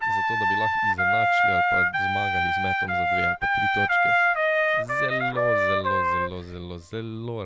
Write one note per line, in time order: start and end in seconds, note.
0.00 0.97 A5
0.97 1.92 F5
1.92 2.88 G5
2.88 3.37 F5
3.41 3.89 G5
3.89 4.35 F5
4.35 4.84 D#5
4.88 5.09 D5
5.09 5.19 D#5
5.19 5.31 F5
5.35 5.84 D5
5.84 6.32 C5